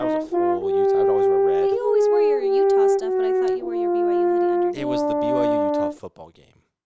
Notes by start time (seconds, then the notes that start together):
0.00 D#4
0.31 F4
0.61 G4
1.80 G#4
2.39 G4
2.99 F#4
3.61 F4
4.75 D4